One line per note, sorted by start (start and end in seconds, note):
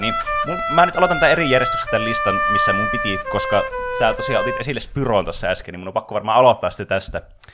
0.00 0.23 E5
0.25 0.45 D5
0.45 0.91 E5
0.93 1.38 F5
1.38 1.85 E5
1.86 3.24 D5
3.24 3.70 C5
3.70 4.16 B4
4.16 4.62 C5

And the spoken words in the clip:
Niin mun, mä nyt aloitan tämän eri järjestyksessä tämän listan, missä mun piti, koska sä tosiaan otit esille Spyroon tuossa äsken, niin mun on pakko varmaan aloittaa sitten tästä.